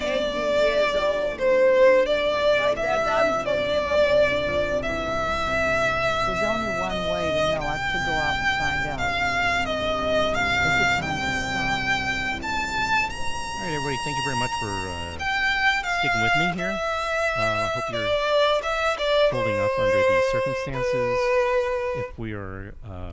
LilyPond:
\new Staff \with { instrumentName = "violin" } { \time 4/4 \tempo 4 = 87 d''2 c''4 d''4 | e''4 d''2 e''4~ | e''2 dis''4 g''4~ | g''4 f''4 dis''4 f''4 |
g''2 a''4 ais''4~ | ais''2 g''4 f''4 | e''2 d''4 e''8 d''8 | c''2 b'2 | }